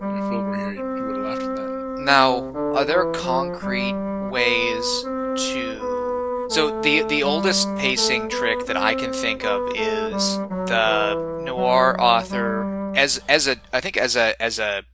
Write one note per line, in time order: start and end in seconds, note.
0.00 0.72 G3
0.75 2.16 C4
2.16 2.52 C3
2.52 2.87 D3
2.87 3.21 E3
3.21 3.57 F3
3.61 4.33 G3
4.34 5.02 B3
5.02 5.74 C4
5.78 6.48 B3
6.48 7.20 A3
7.22 7.94 G3
7.95 8.28 A3
8.28 8.65 B3
8.65 9.38 C4
9.40 9.75 B3
9.75 10.10 A3
10.10 10.47 G3
10.49 10.82 F#3
10.82 11.54 E3
11.55 12.27 F#3
12.29 13.01 G3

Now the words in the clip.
If Will were here, he would have laughed at that. Now, are there concrete ways to so the the oldest pacing trick that I can think of is the noir author as as a I think as a as a